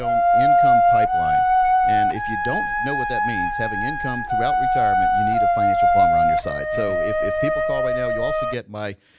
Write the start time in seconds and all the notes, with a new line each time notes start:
0.00 F5
1.05 F#5
2.13 G#5
4.27 F#5
5.34 F5
6.42 D#5